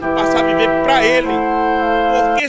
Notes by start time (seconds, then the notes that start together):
0.00 E3 E4 G4 E5
1.22 A3 C5 F#5
1.81 F5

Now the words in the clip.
que passar a viver para Ele porque